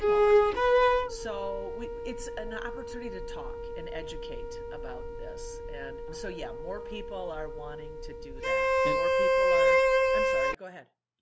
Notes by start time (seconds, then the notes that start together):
0.00 G#4
0.56 B4
1.07 A#4
8.43 C5